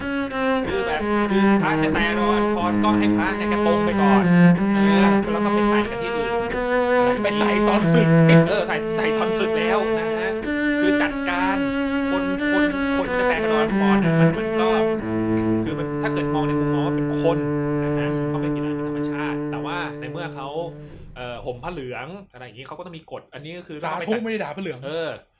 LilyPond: \new Staff \with { instrumentName = "cello" } { \time 4/4 \tempo 4 = 92 cis'8 c'8 ais8 gis8 g8 dis8 gis4 | gis,4 gis4 g8 f8 g4 | gis4 ais4 b4 gis4 | e4 a2. |
d'4 cis'2 d'8 cis'8 | b8 a8 g8 e8 a4 a,4 | d1~ | d1 | }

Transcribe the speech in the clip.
คือแบบคือพระจะแตกรออันคอนก็ให้พระเนี่ยแกปรงไปก่อนเอนะครับอแล้วก็ไปใส่กันที่อื่นอะไรอย่างไปนี้ใส่ตอนศึกสิเออใส่ใส่ทอนศึกแล้วนะฮะคือจัดการคนคนคนมันจะแตกกระดอนคอนอะ มันมันก็คือมันถ้าเกิดมองในมุมมองว่าเป็นคนนะฮะเขาไม่ได้ผิดอะไรเป็นธรรมชาติ แต่ว่าในเมื่อเขาเอ่อห่มผ้าเหลืองอะไรอย่างนี้เขาก็ต้องมีกฎอันนี้ก็คือสาต้องไปธุจัดไม่ได้ด่าพระเหลือง เออ